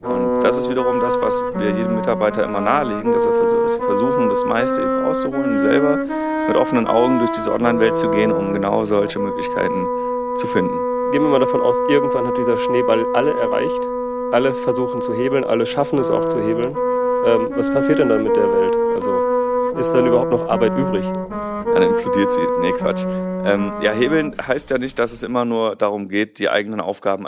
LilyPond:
\new Staff \with { instrumentName = "bassoon" } { \time 4/4 \tempo 4 = 79 b,4 b4 fis4 gis4 | ais4 b4 c'4 cis'4 | dis'4 e'4 e2 | b1~ |
b1~ | b4 e4 b4 cis'4 | ais4 b4 e4 fis4 | gis8 ais8 b4 fis4 gis4 | }